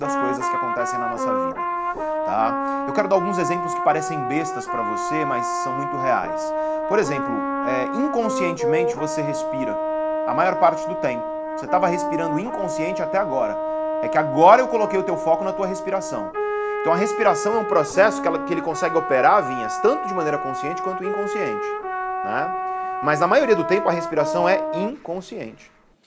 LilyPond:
\new Staff \with { instrumentName = "trombone" } { \time 4/4 \tempo 4 = 77 cis'8 f'8 fis'8 c'8 f'8 dis'8 cis'4 | f'4 fis'4 f'2 | dis'4 cis'4. c'8 ais8 dis'8~ | dis'2. d'4 |
dis'1~ | dis'4 gis'2 cis'4 | fis'2. gis'4 | fis'2 e'4 dis'4 | }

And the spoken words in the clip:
das coisas que acontecem na nossa vida. Tá? Eu quero dar alguns exemplos que parecem bestas para você, mas são muito reais. Por exemplo, é, inconscientemente você respira a maior parte do tempo. Você estava respirando inconsciente até agora. É que agora eu coloquei o teu foco na tua respiração. Então a respiração é um processo que, ela, que ele consegue operar, Vinhas, tanto de maneira consciente quanto inconsciente. Né? Mas na maioria do tempo a respiração é inconsciente.